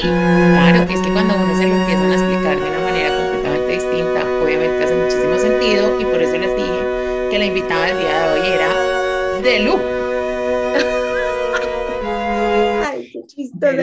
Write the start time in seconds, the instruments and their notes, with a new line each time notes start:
0.00 cello F3, viola F4, violin B4 G#5
0.86 cello F#3, viola F#4, violin C#5 A#5
2.57 cello A#3, violin F#5
3.43 cello B3, violin B4 D#5
7.70 cello A#3, violin C#5 F#5
9.41 cello B3, violin B4 D#5
11.14 cello A#3
12.00 cello G#3, viola G#4, violin F5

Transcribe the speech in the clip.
Claro, es que cuando uno se lo empiezan a explicar de una manera completamente distinta, obviamente hace muchísimo sentido y por eso les dije que la invitada del día de hoy era de lujo. Ay, qué chistoso.